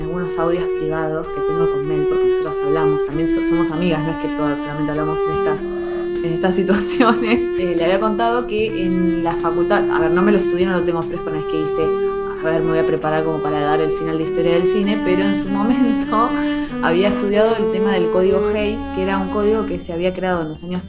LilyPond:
\new Staff \with { instrumentName = "viola" } { \time 4/4 \tempo 4 = 97 fis'2 g'4 fis'4 | g'4 e'4 d'2 | g'4 f'2.~ | f'2 e'4 f'4~ |
f'2 g'2 | fis'4 g'2 fis'4 | d'4 cis'4 d'4 b4 | a4. gis8 cis'2 | }